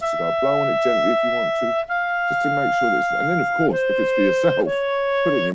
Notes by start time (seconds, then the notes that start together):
0.00 E5
1.88 F5
3.70 C5
4.65 C#5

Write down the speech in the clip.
cigar. Blow on it gently if you want to, just to make sure that it's. And then, of course, if it's for yourself, put it in your